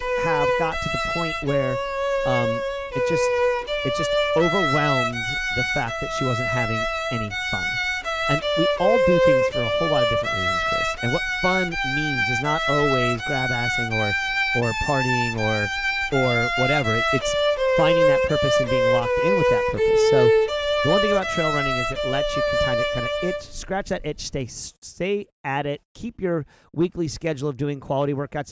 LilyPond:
\new Staff \with { instrumentName = "violin" } { \time 4/4 \tempo 4 = 82 b'4 e''4 cis''2 | b'4 d''4 e''4 fis''4 | e''2 fis''4 e''8 d''8 | c''4 d''4 e''4 fis''4 |
g''4 e''4 fis''4 g''4 | a''4 g''4 f''4 e''8 d''8 | c''4 d''8 c''8 b'4 a'4 | d''4 e''4 d''2 | }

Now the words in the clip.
have got to the point where um it just it just overwhelmed the fact that she wasn't having any fun and we all do things for a whole lot of different reasons, Chris. And what fun means is not always grab assing or or partying or or whatever. It, it's finding that purpose and being locked in with that purpose. So the one thing about trail running is it lets you kind of kind of itch, scratch that itch, stay stay at it, keep your weekly schedule of doing quality workouts